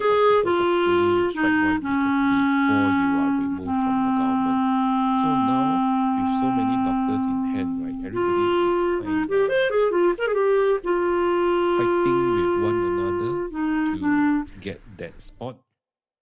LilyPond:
\new Staff \with { instrumentName = "clarinet" } { \time 4/4 \tempo 4 = 133 gis'4 f'2 dis'4 | cis'1 | c'1~ | c'1~ |
c'2 f'2 | dis'8 g'8 c''8 gis'8 f'8 ais'16 gis'16 g'4 | f'1~ | f'2 dis'4 d'4 | }